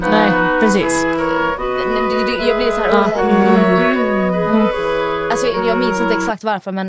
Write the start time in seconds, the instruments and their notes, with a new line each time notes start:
0.00 bassoon B3, clarinet D#4, oboe F#4, flute B4
0.76 bassoon E3, clarinet E4, oboe G#4
1.17 oboe A#4, flute C#5
1.55 bassoon B3, clarinet F#4, oboe B4, flute D#5
2.37 bassoon G#3, clarinet G#4, flute E5
3.12 bassoon A#3, clarinet F#4, oboe C#5, flute F#5
3.55 flute E5
3.93 bassoon B3, flute D#5
4.31 clarinet G#4, oboe B4
4.53 clarinet A4
4.71 clarinet G#4, flute C#5
4.77 bassoon E3
5.51 bassoon F#3, clarinet F#4, oboe A#4
5.94 clarinet E4